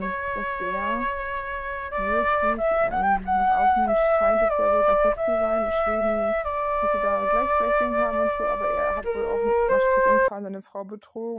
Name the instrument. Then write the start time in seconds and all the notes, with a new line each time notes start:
flute
0.01 C#5
1.91 D5
2.57 E5
2.90 F#5
3.02 G5
3.25 F#5
3.87 E5
4.49 D5
5.16 E5
6.44 D5
9.04 A#4
9.69 C5